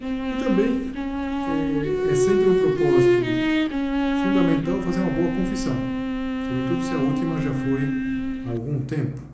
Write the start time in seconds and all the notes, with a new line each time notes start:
0.00 C4
0.94 C#4
1.84 F#4
2.76 F4
3.22 D#4
3.70 C#4
4.63 C4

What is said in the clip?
E também é, é sempre um propósito fundamental fazer uma boa confissão, sobretudo se a última já foi há algum tempo.